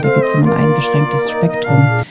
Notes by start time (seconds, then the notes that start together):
0.00 A3 C4 C5 F5
0.22 D#5
0.41 A#3 F4 A#4 D5
1.26 D#4
1.48 D#5
1.63 A#2 D4 F5
1.88 G#4